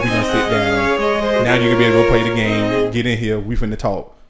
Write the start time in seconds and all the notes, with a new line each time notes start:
0.00 C4 G#5
0.06 D#4 D#5
0.28 G#4 F#5
0.50 C#4 F5
0.74 C#5
0.97 G#3 D#5
1.22 C5
1.35 F#4
1.45 A#3 F4 A#4 C#5
2.43 C4 D#4 D#5
2.69 G#4